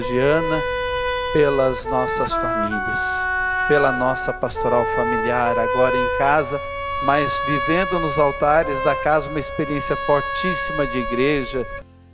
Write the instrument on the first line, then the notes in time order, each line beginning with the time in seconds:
oboe
0.00 B4
1.84 A4
2.29 E4
2.69 F#4
4.55 A4
5.44 B4
6.36 C#5
8.60 C5
9.10 C#5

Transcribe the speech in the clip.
Giana pelas nossas famílias, pela nossa pastoral familiar, agora em casa, mas vivendo nos altares da casa uma experiência fortíssima de igreja,